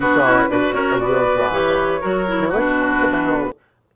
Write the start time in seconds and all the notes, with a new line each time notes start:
0.00 B3 D4 F#4 B4
0.24 C#4 E4
0.49 D4 F#4 B4
0.72 C#4 A#4 C#5
0.99 B3 B4 D5
1.50 E3 G4 C#5
2.00 F#3 F#4 A#4
2.26 E4
2.49 B2 F#4 B4
2.56 D4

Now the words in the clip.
you saw a, a, a real drop off. Now let's talk about